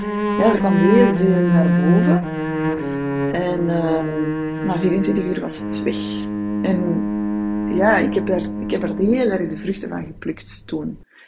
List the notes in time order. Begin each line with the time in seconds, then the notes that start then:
0.00 G#3
0.59 G3
1.14 F3
2.22 D#3
2.79 C#3
3.37 D#3
5.57 G#2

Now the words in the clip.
Ja, er kwam heel veel naar boven. En um, na 24 uur was het weg. En ja, ik heb, daar, ik heb er heel erg de vruchten van geplukt toen.